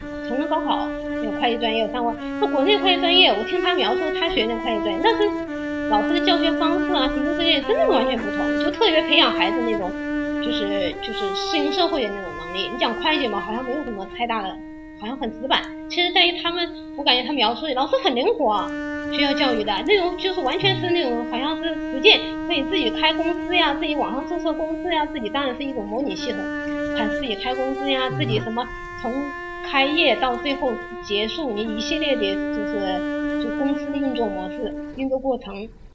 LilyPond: \new Staff \with { instrumentName = "cello" } { \time 4/4 \tempo 4 = 55 d'2 cis'4 fis'4 | e'4 d'2 c'8 d'8 | e'4 d'4 g'4 f'4~ | f'4 dis'2.~ |
dis'4 d'4 dis'2~ | dis'1 | d'4 g'4 f'2~ | f'4 d'2. | }